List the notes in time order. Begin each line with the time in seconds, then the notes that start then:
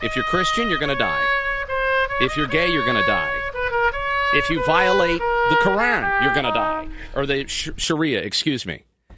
0.00 D#5
0.83 C#5
1.68 C5
2.08 C#5
2.27 D#5
2.48 C#5
3.54 B4
3.71 A#4
3.92 C#5
4.55 B4
5.19 A#4
5.77 G#4
6.01 G4
6.42 D#4